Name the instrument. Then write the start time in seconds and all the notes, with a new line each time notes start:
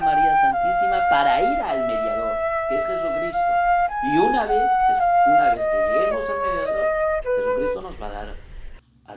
flute
0.00 G5
0.52 F5
1.68 E5
3.32 F5
3.88 G#5
4.46 F#5
4.99 F5
5.56 D#5
6.11 C#5
6.65 D#5
7.24 B4